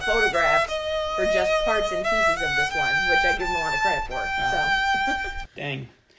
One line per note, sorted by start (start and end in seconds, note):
0.00 0.33 F#5
0.33 0.67 E5
0.68 2.03 D#5
2.03 2.36 E5
2.36 2.70 F#5
2.70 3.38 G5
3.39 4.08 A5
4.10 5.45 G5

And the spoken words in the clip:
photographs for just parts and pieces of this one, which I give them a lot of credit for. Wow. So Dang.